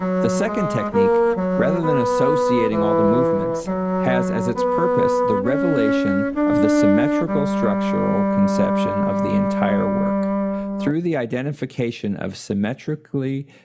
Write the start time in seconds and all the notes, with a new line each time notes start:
0.00 F#3
0.45 G#3
0.92 A#3
1.35 F#3
1.81 B3
2.70 E3
3.66 F#3
4.54 B3
5.42 C#4
6.34 D4
7.27 G3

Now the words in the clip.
The second technique, rather than associating all the movements, has as its purpose the revelation of the symmetrical structural conception of the entire work through the identification of symmetrically